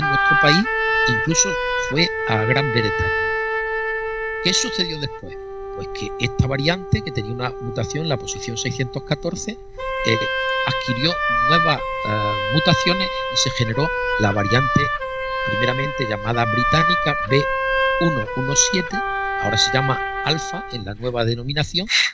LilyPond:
\new Staff \with { instrumentName = "oboe" } { \time 4/4 \tempo 4 = 92 g'4 a'4 b'4 a'4~ | a'1 | g'1~ | g'2. c''4~ |
c''4 d''4 c''2~ | c''4 b'4 d''4 c''4~ | c''4 d''4. c''4. | b'4 g'2. | }